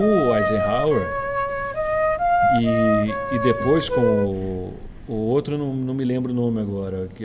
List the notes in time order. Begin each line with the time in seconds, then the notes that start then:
0.00 D#5
0.89 C#5
1.74 D#5
2.18 F5
2.63 D#5
3.06 C#5
3.88 B4